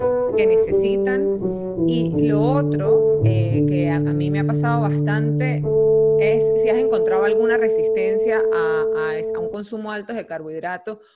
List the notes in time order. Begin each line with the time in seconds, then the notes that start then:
0.00 B3
0.31 A3
0.69 G3
1.41 F#3
1.76 E3
2.12 D3
2.84 A3
3.20 A2
3.50 D3
5.63 A3